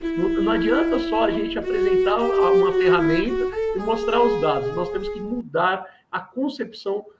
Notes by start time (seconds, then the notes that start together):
0.02 E4
1.62 F#4
2.19 G4
2.72 F#4
2.98 E4
3.26 F#4
3.52 A4
3.78 G#4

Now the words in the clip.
Não adianta só a gente apresentar uma ferramenta e mostrar os dados. Nós temos que mudar a concepção